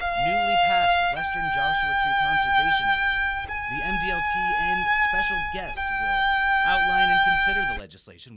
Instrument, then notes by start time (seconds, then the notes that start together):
violin
0.00 F5
1.15 G5
3.48 G#5
5.76 G5